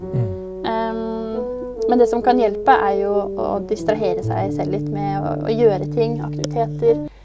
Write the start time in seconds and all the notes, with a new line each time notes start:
0.00 F#3
1.33 B3
1.76 A3
2.21 G#3
2.64 A3
3.09 G3
3.54 F#3
3.76 E3
3.86 D3
3.98 A3
4.21 A2
4.39 D3
6.86 D4